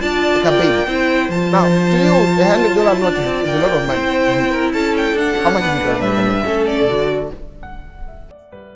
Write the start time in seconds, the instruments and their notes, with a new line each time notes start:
0.00 cello D4, viola F4, violin D5 A5
0.44 cello A#3, violin G5
0.86 cello C4, viola E4, violin C5
1.28 cello F3, viola F4, violin A5
2.58 cello F4
2.83 cello E4
3.01 cello D4, violin D5
3.25 cello C4
3.44 cello A#3, violin G5
3.88 cello C4, viola E4, violin C5
4.50 violin A#4
4.72 cello C#4, violin A4 A5
4.96 violin G5
5.13 cello D4, viola D4, violin F#5
5.37 cello C#4
5.58 cello B3, violin B4
5.82 cello A3
6.00 cello G3, violin E5
6.43 cello A3, viola C#4, violin A4
6.65 violin D5
6.87 cello D3, viola F#4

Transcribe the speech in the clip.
Like a baby. Now, to you, a hundred dollar note is, is, a lot of money. How much is it right now in Zambian kwacha? Hmm?